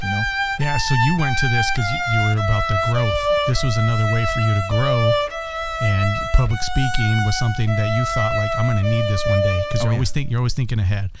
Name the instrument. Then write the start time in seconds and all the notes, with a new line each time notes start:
violin
0.00 G5
0.60 A5
1.18 G5
1.77 F5
2.37 E5
2.94 D5
3.53 E5
4.70 D5
5.30 E5
6.50 F#5
7.66 E5
8.82 D5